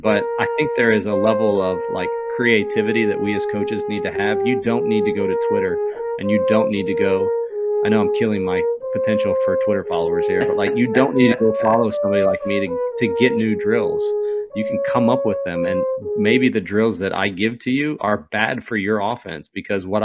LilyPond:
\new Staff \with { instrumentName = "horn" } { \time 4/4 \tempo 4 = 116 ais'2 c''4 ais'4~ | ais'4 gis'2. | g'4 gis'4 ais'4 gis'8 ais'8 | c''4 ais'4. gis'4. |
ais'4 c''2 gis'4~ | gis'4 a'8 b'8 cis''4 d''4 | cis''8 b'8 ais'4 gis'2 | cis''2 c''4 gis'4 | }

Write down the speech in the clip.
But I think there is a level of like creativity that we as coaches need to have. You don't need to go to Twitter and you don't need to go. I know I'm killing my potential for Twitter followers here, but like you don't need to go follow somebody like me to to get new drills. You can come up with them, and maybe the drills that I give to you are bad for your offense because what